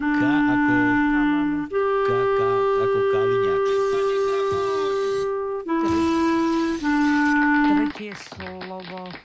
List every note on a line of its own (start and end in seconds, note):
0.00 1.68 D4
1.70 5.65 G4
5.65 6.78 E4
6.79 7.91 D4